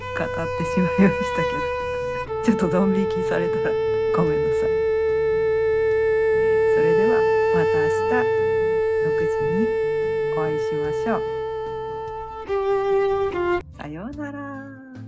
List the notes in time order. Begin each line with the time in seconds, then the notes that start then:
0.00 B4
2.27 A4
12.47 G4
13.33 F4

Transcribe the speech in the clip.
語ってしまいましたけどちょっとドン引きされたらごめんなさい。それではまた明日 6時に お会いしましょう。さようなら。